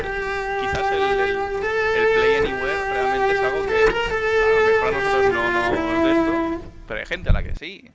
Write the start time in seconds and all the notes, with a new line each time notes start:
0.00 G4
1.62 A4
2.45 G4
3.68 A4
3.90 A#4
4.10 A4
4.92 G4
5.31 F4
5.74 E4